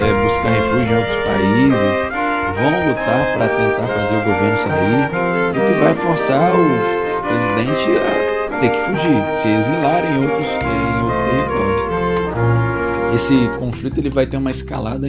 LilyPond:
<<
  \new Staff \with { instrumentName = "trumpet" } { \time 4/4 \tempo 4 = 141 f''2. ais''4 | dis''4 f''4 g''4 gis''4 | g''4 f''2 g''4 | f''4 dis''4 d''4 c''4~ |
c''4 d''4 dis''2 | f''4 g''2. | f''2 dis''4 cis''4 | c''4 ais'2. | }
  \new Staff \with { instrumentName = "violin" } { \time 4/4 ais'4 c''4 d''2 | c''4 ais'2 c''4 | g'4 c''4 ais'2~ | ais'8 a'8 g'4 f'8 g'8 a'4~ |
a'4 b'4 c''2 | ais'1~ | ais'2 c''4 ais'4 | a'4 f'2. | }
  \new Staff \with { instrumentName = "trombone" } { \time 4/4 f'2 ais'2 | g'4 f'4 dis'2~ | dis'2 d'4 dis'8 d'8 | c'4 ais8 c'8 d'8 dis'8 f'4~ |
f'2 g'4 gis'4 | d'4 dis'2. | cis'8 dis'8 f'2.~ | f'8. dis'16 cis'2. | }
  \new Staff \with { instrumentName = "double bass" } { \time 4/4 ais4 a4 ais8 gis8 g4 | c'4 d'4 dis'4 c'4 | ais4 gis4 ais4 dis4 | f4 g8 a8 ais4 f4 |
f'8 dis'8 d'4 c'4 gis4 | ais4 dis2 dis'4 | ais8 c'8 cis'4 a4 ais4 | f4 ais,4 ais2 | }
>>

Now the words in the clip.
é, buscar refúgio em outros países, vão lutar para tentar fazer o governo sair, e o que vai forçar o presidente a ter que fugir, se exilar em, outros, é, em outro território. Esse conflito ele vai ter uma escalada